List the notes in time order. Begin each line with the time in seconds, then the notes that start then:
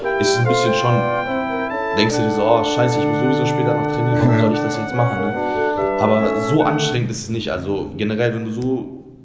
0.00 A#3 E4 G4 G5
0.23 G3
0.42 A3 F4 C5 F5
0.66 G5
0.86 B3 D5
1.25 C4 E4 C5
1.49 A#4
1.69 C#4 A4 A5
2.08 D4 F#5
2.93 D3
4.09 D4
4.27 E5
4.52 F#5
4.71 C#4
4.90 B3 C#4 C#5
5.16 A#3
5.32 B3 D4 F#4
5.54 A3
5.74 G3 B4 E5
6.16 A3 C#4 A4
6.57 D3 A3 F#5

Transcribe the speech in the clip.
ist es ein bisschen schon, denkst du dir so, oh, scheiße, ich muss sowieso später noch trainieren, warum ja. soll ich das jetzt machen? Ne? Aber so anstrengend ist es nicht. Also generell, wenn du so